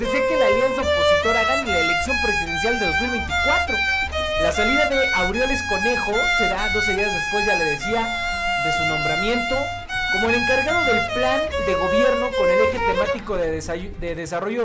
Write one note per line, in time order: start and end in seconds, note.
0.03 0.82 C5
0.82 1.22 D5
1.22 1.63 E5
1.66 2.07 F5
2.08 2.46 G#5
2.46 3.28 G5
3.29 3.67 F5
3.67 4.08 G5
4.12 4.53 D#5
4.53 4.91 F5
4.91 5.32 F#5
5.34 6.12 G#5
6.12 6.53 F5
6.58 6.97 F#5
6.97 7.79 G#5
7.80 9.85 F5
9.89 10.28 F#5
10.28 10.68 G#5
10.68 11.08 F5
11.08 11.49 D#5
11.51 12.31 C#5
12.31 12.72 C5
12.76 12.94 A#4
12.94 13.04 C5
13.05 13.15 C#5